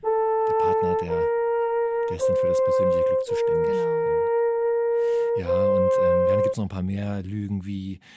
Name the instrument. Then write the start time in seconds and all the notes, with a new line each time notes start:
horn
0.03 A4
1.08 A#4
2.19 C5
3.28 A#4
5.45 C5